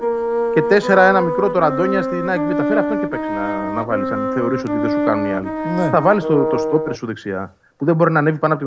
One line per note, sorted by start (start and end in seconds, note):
0.00 0.77 A#3
0.80 1.55 B3
1.55 2.32 C4
2.33 3.10 D4
3.10 3.87 D#4
3.87 4.64 C4
4.64 5.41 D4
5.43 6.20 D#4
6.20 6.95 D#3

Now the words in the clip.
Και τέσσερα ένα μικρό το ραντόνια στην ΑΕΚ Β. Φέρε αυτόν και παίξει να, να βάλεις, αν θεωρείς ότι δεν σου κάνουν οι άλλοι. Ναι. Θα βάλεις το, το στόπερ σου δεξιά, που δεν μπορεί να ανέβει πάνω από τη